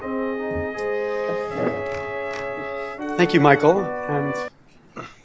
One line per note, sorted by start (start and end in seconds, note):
0.00 0.37 C4
0.00 0.76 C4
0.00 0.75 G#4
0.00 1.49 D#5
0.37 0.73 D#4
0.73 1.51 G#3
0.73 2.98 G#4
0.73 1.48 C5
1.48 2.97 C#4
1.48 2.98 C#5
1.48 2.99 E5
2.97 3.72 D4
2.97 4.48 F#4
2.97 3.75 A4
2.97 3.75 F#5
3.75 4.48 B3
3.75 4.48 B4
3.75 4.48 D5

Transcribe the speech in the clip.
Thank you, Michael, and